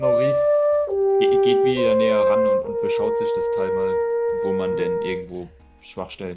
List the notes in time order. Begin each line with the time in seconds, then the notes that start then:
0.00 D5
0.87 G4
1.75 C5
2.65 A#4